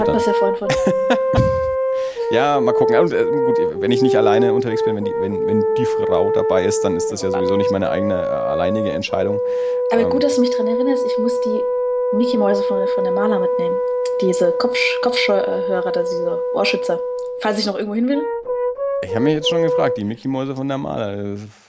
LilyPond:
\new Staff \with { instrumentName = "horn" } { \time 4/4 \tempo 4 = 96 ais'4 c''2~ c''8 ais'8 | a'4 ais'4 g'4. a'8 | ais'8 a'2. b'8~ | b'8 cis''2 b'4.~ |
b'1~ | b'1~ | b'1~ | b'4 ais'8 b'8 cis''8 ais'8 b'4 | }